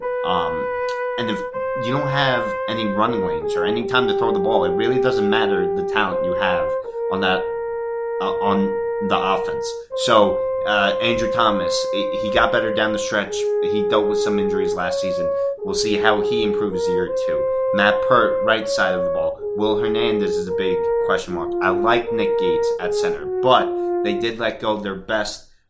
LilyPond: \new Staff \with { instrumentName = "horn" } { \time 4/4 \tempo 4 = 79 b'2 c''2 | ais'8 gis'8 g'2. | c''4 ais'2.~ | ais'4 c''2.~ |
c''4. gis'2 cis''8~ | cis''8 gis'4. ais'8 c''4.~ | c''8 cis''4 gis'4. ais'4 | f'4 ais'4 gis'8 fis'8 f'4 | }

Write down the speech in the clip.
Um, and if you don't have any running lanes or any time to throw the ball, it really doesn't matter the talent you have on that uh, on the offense. So uh, Andrew Thomas, he got better down the stretch. He dealt with some injuries last season. We'll see how he improves year two. Matt Peart, right side of the ball. Will Hernandez is a big question mark. I like Nick Gates at center, but they did let go their best